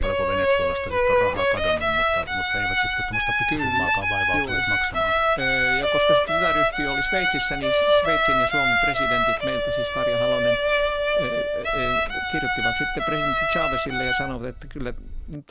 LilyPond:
\new Staff \with { instrumentName = "violin" } { \time 4/4 \tempo 4 = 134 cis''2 b'4 cis''8 dis''8 | e''4 fis''2 gis''4 | a''4 gis''4 fis''4 e''4 | fis''4 d''4 e''4 fis''4~ |
fis''4 d''4 e''4 f''4 | e''4 d''2.~ | d''2 e''4 fis''4~ | fis''4 e''2 fis''4 | }